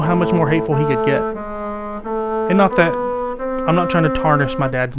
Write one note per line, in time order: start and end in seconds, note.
0.01 0.69 A2
0.70 1.34 A3
1.34 2.01 G#3
2.04 2.68 A3
2.68 3.36 B3
3.37 4.72 C4